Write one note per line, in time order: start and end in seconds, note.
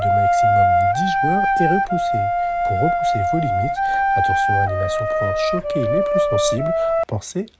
0.00 0.92 F5
0.92 1.86 G5
1.87 3.75 F5
3.75 4.66 G5
4.66 5.60 D#5
5.62 6.56 D5
6.57 7.04 E5